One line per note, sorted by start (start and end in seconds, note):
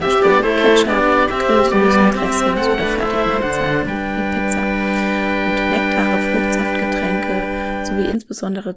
0.00 0.20 C4
0.00 0.22 C4
0.00 0.43 G4
0.00 0.22 E5
0.22 0.43 B3
0.22 0.42 D4
0.22 0.42 D5
0.42 0.85 A3
0.42 0.85 E4
0.42 0.86 A4
0.42 0.85 C5
0.85 1.28 B3
0.85 1.28 D4
0.85 2.57 G4
0.85 1.29 D5
1.29 1.71 C4
1.29 1.72 C4
1.29 1.70 E5
1.70 2.14 G3
1.70 2.14 B3
1.70 2.13 D5
2.14 2.57 C4
2.14 2.78 C4
2.14 2.55 E5
2.55 3.42 A3
2.55 2.78 A4
2.55 2.98 F#5
2.80 2.98 D4
2.80 3.01 B4
2.98 3.41 E4
2.98 3.86 C5
2.98 3.41 E5
3.41 3.85 D3
3.41 8.13 D4
3.41 3.83 F#5
3.86 8.15 G3
3.86 8.14 B4
3.86 8.15 G5